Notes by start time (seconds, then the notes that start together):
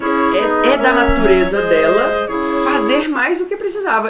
0.00 C#4 E4 G#4 C#5
0.36 B3 D#4 D#5
0.74 A#3 C#4 C#5 E5
1.16 F#3
1.53 G#3 G#4 C5 D#5
2.27 C#3 E4 G#4 C#5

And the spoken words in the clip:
é, é da natureza dela fazer mais do que precisava.